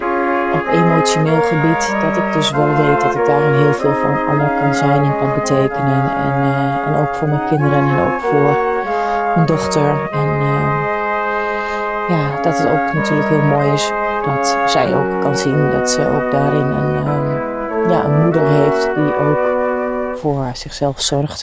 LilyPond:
<<
  \new Staff \with { instrumentName = "flute" } { \time 4/4 \tempo 4 = 95 cis''4 dis''4 f''4 dis''4 | f''4 cis''4 dis''4 f''4 | dis''4 f''2~ f''8 fis''8 | gis''4 fis''4 f''4 dis''4~ |
dis''2.~ dis''8 f''8~ | f''8 dis''2 f''4 ais'8~ | ais'8 dis''2~ dis''8 b'4 | cis''8 d''8 e''4 d''2 | }
  \new Staff \with { instrumentName = "trumpet" } { \time 4/4 gis'2 cis''2 | c''4 ais'4 gis'2~ | gis'1 | cis''1 |
c''2.~ c''8 cis''8~ | cis''4. c''4 cis''4 fis'8~ | fis'2. e'4~ | e'4 fis'2. | }
  \new Staff \with { instrumentName = "saxophone" } { \time 4/4 f'4 gis'4 ais'2 | f'2 dis'4. cis'8~ | cis'8 c'8 cis'2~ cis'8 dis'8 | f'4 fis'4 gis'4 ais'4 |
gis'1~ | gis'8 ais'4 gis'2 cis'8~ | cis'8 b2.~ b8 | a8 b8 cis'4 b2 | }
  \new Staff \with { instrumentName = "bassoon" } { \time 4/4 cis'4 c'4 ais8 gis8 g4 | a4 ais4 c'4 cis'4 | gis4 cis2. | cis'8 c'8 ais4 gis4 fis4 |
gis2.~ gis8 cis'8~ | cis'8 g4 gis4 cis4 fis8~ | fis8 b,2~ b,8 gis4 | a4 ais4 b2 | }
>>